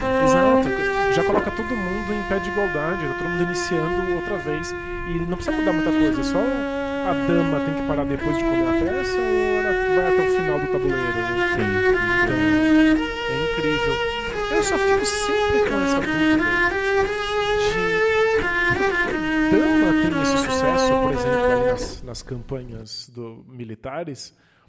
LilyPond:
\new Staff \with { instrumentName = "cello" } { \time 4/4 \tempo 4 = 88 c'4 g'4 f'2~ | f'1 | dis'4 cis'2. | e'4 fis'2. |
f'4 fis'8 f'8 dis'4 ais'4~ | ais'4 gis'8 g'8 gis'4 cis'8 dis'8 | f'8 g'8 gis'4 a'4 f'8 g'16 f'16 | dis'4. cis'8 c'4 b4 | }